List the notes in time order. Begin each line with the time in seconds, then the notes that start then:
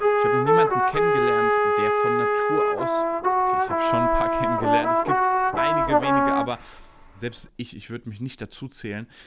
0.00 G#4
0.46 A4
0.70 F#4
0.94 G#4
2.78 E4
3.23 F#4
3.69 E4
4.62 D4
4.83 E4
5.07 F#4
5.56 E4
5.89 D4
6.02 C#4